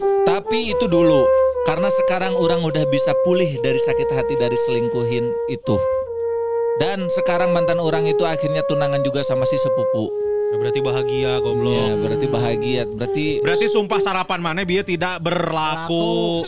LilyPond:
\new Staff \with { instrumentName = "horn" } { \time 4/4 \tempo 4 = 136 g'4 a'8 b'8 c''4. b'8 | c''4 b'4 c''2 | ais'1~ | ais'8. c''4 ais'2 c''16~ |
c''4.~ c''16 gis'4 cis''4~ cis''16~ | cis''8. c''2 gis'4~ gis'16~ | gis'1~ | gis'4. g'8 gis'4. g'8 | }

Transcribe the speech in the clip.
tapi itu dulu karena sekarang orang udah bisa pulih dari sakit hati dari selingkuhin itu dan sekarang mantan orang itu akhirnya tunangan juga sama si sepupu Ya, berarti bahagia goblok. Ya, berarti bahagia. Berarti Berarti sumpah sarapan mana biar tidak berlaku.